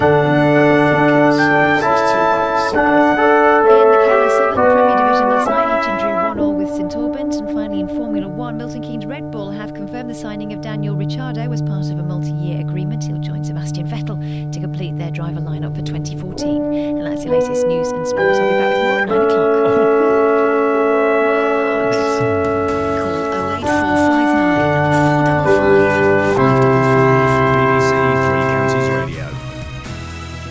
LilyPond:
<<
  \new Staff \with { instrumentName = "trumpet" } { \time 4/4 \tempo 4 = 66 fis''4. g''8 a''4 fis''4 | e''4 d''4 e''4 fis''4~ | fis''1~ | fis''1~ |
fis''1 | g''4 e''2.~ | e''2 fis''2 | b'4 c''2. | }
  \new Staff \with { instrumentName = "horn" } { \time 4/4 a'2.~ a'8 d''8 | cis''4 b'4 a'2~ | a'1~ | a'1~ |
a'2. b'4~ | b'4 a'2.~ | a'1 | g'1 | }
  \new Staff \with { instrumentName = "trombone" } { \time 4/4 d'2 e'4 d'8 a'8~ | a'8 g'8 fis'4 e'4 d'4~ | d'1~ | d'1~ |
d'1~ | d'4 cis'2.~ | cis'2 d'2~ | d'4 e'2. | }
  \new Staff \with { instrumentName = "tuba" } { \time 4/4 d4 d'4 cis'4 d'4 | a4 b4 cis'4 d'4~ | d'4 d2.~ | d1~ |
d2 d'4 b4 | g4 a2.~ | a2 d'4 d4 | g4 c2. | }
>>